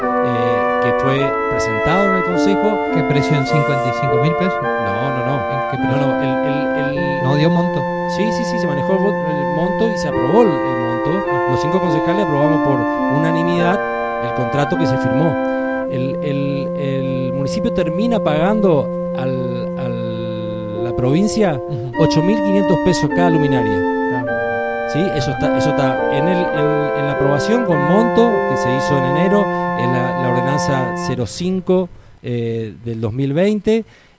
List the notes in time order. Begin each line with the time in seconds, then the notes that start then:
0.00 B3 F#4 B4 D5
1.16 C#4 E4 A4 E5
2.30 D4 F5
2.88 C4 E4
3.46 A#3 F4 D5
4.07 A3
4.61 A#3 G5
5.76 C4 E4 C5
6.93 F3 F4 A5
10.09 E4 G4 A#5
11.24 F4 A5
11.83 E4
12.39 D4 D5
12.96 C4
13.57 A#3 G5
14.70 C4 E4 C5
15.87 F3 F4 A5
20.75 F4
21.92 D4 D5 A#5
23.08 C4 A4 A5
24.19 D5
24.26 A#3 G5
25.37 C4 E4 C5
25.96 A#3 D4
26.54 A3 E4
27.14 G3
27.69 F3 F4 A5
28.27 G3
28.86 F3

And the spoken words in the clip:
Eh, que fue presentado en el Consejo. ¿Qué precio en 55 mil pesos? No, no, no. ¿En qué precio? No, no, el, el, el ¿No dio monto? Sí, sí, sí, se manejó el, monto y se aprobó el, monto. Los cinco concejales aprobamos por unanimidad el contrato que se firmó. El, el, el municipio termina pagando al, al la provincia uh 8.500 pesos cada luminaria. Cada luminaria. ¿Sí? Eso está, eso está en, el, en, en, la aprobación con monto que se hizo en enero, en la, la ordenanza 05 eh, del 2020